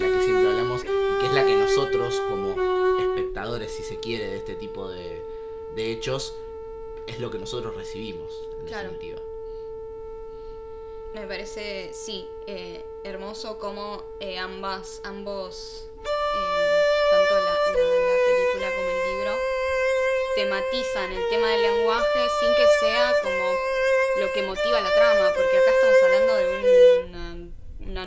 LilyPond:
\new Staff \with { instrumentName = "violin" } { \time 4/4 \tempo 4 = 71 fis'4 g'2 fis'4 | a'1~ | a'1~ | a'1~ |
a'2. d''4~ | d''4 b'4 c''2~ | c''4 ais'4 d''4. c''8~ | c''4 d''4 c''4. b'8 | }